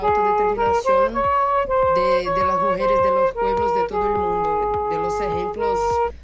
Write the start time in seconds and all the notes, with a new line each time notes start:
0.01 G#4
0.55 A#4
0.83 C5
1.12 C#5
1.67 C5
2.22 C#5
2.78 C5
3.34 A#4
3.89 G#4
5.56 A#4